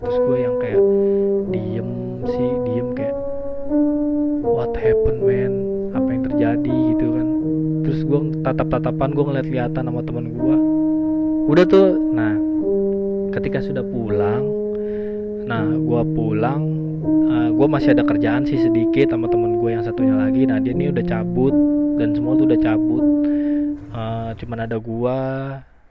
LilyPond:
\new Staff \with { instrumentName = "tuba" } { \time 4/4 \tempo 4 = 81 b4 g4 fis4 b4 | cis'4 d'4 ais8 a8 g4 | c'8 d'8 dis'4 dis2~ | dis2 dis'2~ |
dis'4 g2 gis4~ | gis4 dis2 dis'4 | d'4 e'4 f'4 c'4 | f4 d'4 dis'4 d'4 | }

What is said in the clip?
Terus gua yang kayak diem sih, diem kayak what happened man? Apa yang terjadi gitu kan. Terus gua tatap-tatapan gua ngeliat-lihatan sama teman gua. Udah tuh. Nah, ketika sudah pulang, nah gua pulang eh, gue masih ada kerjaan sih sedikit sama temen gue yang satunya lagi. Nah dia ini udah cabut dan semua tuh udah cabut. Uh, cuman ada gue